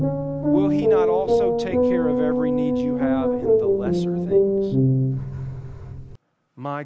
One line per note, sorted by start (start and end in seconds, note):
0.00 0.43 C#4
0.43 0.82 D4
0.82 1.24 A3
1.27 1.69 A#3
1.71 2.99 B3
2.99 3.20 C4
3.20 3.41 B3
3.44 3.63 A3
3.63 3.84 G3
3.85 4.27 F3
4.30 4.71 G3
4.71 5.14 C3